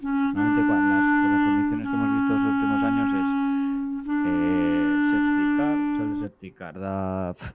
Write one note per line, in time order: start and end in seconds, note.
0.00 0.33 C#4
0.33 1.81 D4
1.81 4.03 C#4
4.05 6.27 D4